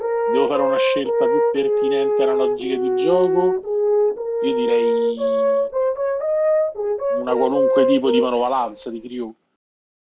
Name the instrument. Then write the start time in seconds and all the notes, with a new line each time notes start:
horn
0.00 A#4
0.51 C5
1.04 A#4
1.55 G#4
2.59 F#4
3.63 G#4
4.16 A#4
5.17 C#5
5.72 C5
5.95 C#5
6.20 D#5
6.75 G#4
6.98 C#5
7.27 A#4
7.52 C5
8.04 A#4